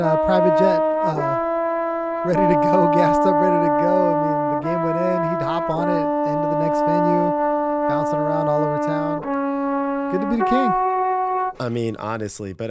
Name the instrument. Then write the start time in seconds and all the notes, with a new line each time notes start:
trombone
0.00 D#4
1.16 E4
2.31 D4
4.63 E4
5.76 D4
9.24 C#4
10.39 F#4